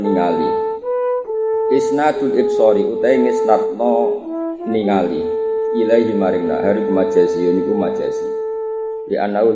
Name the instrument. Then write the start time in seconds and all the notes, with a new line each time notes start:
horn
0.02 A4
0.82 B4
1.25 A4
2.11 G#4
2.92 A4
3.79 G#4
4.21 E4
4.58 F4
4.81 G4
5.03 A4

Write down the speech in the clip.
ningali. Isnadul ibsari utahe ngisnatno ningali ilahi maring nahar majasi niku majasi. Li anau